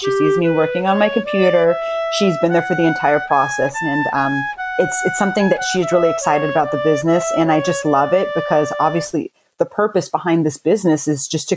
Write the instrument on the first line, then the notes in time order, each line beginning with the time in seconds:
clarinet
0.02 G4
0.42 B4
0.83 C#5
1.25 D5
1.66 E5
2.48 F#5
3.29 G#5
3.73 A5
4.13 G#5
4.56 F#5
5.38 G#5
5.57 F#5
5.81 E5
6.21 C#5
6.62 D5
7.05 E5
7.45 C#5
7.83 D5